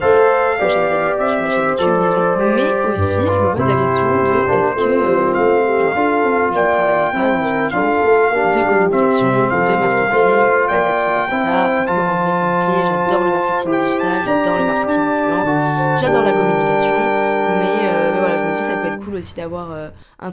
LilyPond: <<
  \new Staff \with { instrumentName = "trumpet" } { \time 4/4 \tempo 4 = 101 f''2 e''4 d''4~ | d''2 c''2~ | c''4 f''2 g''4~ | g''4 f''2 e''4 |
f''2 g''2 | a''2. g''8 a''8 | ais''4 a''2 g''4~ | g''1 | }
  \new Staff \with { instrumentName = "horn" } { \time 4/4 c''4 d''4. c''4.~ | c''4 b'4 g'2 | f'4. g'8 a'4 d''4 | c''8 ais'8 a'4 g'2 |
a'8 ais'8 c''4 d''4 c''4~ | c''1 | d''2~ d''8 c''8 ais'4~ | ais'1 | }
  \new Staff \with { instrumentName = "trombone" } { \time 4/4 a'4 g'2 a'4 | g'4. f'8 e'4. d'8 | c'2 f'2 | e'4 f'4 d'4 c'4~ |
c'4 f'2 e'4 | f'2. g'4~ | g'2 fis'4 d'4~ | d'1 | }
  \new Staff \with { instrumentName = "tuba" } { \time 4/4 a4 b4 c'4 f4 | g4 g,4 c4 c'8 ais8 | a8 g8 a4 d'8 c'8 ais4 | c'4 d'8 a8 ais8 g8 c'8 c8 |
f8 g8 a4 ais4 c'4 | f2 f'4 e'4 | d'8 c'8 d'4 d4 g4~ | g1 | }
>>